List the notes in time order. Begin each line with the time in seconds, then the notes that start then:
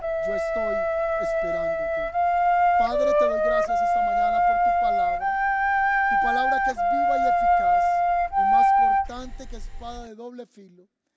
0.00 E5
2.12 F5
2.90 D5
3.27 D#5
3.67 F5
5.19 G5
6.76 F5
8.30 G5